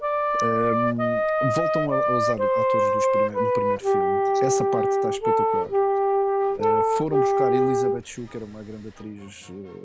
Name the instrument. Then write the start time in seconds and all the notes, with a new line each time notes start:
saxophone
0.00 D5
0.97 D#5
1.88 D5
2.37 C5
3.32 B4
3.79 G4
5.19 A4
5.67 G4
6.57 A4
7.08 G4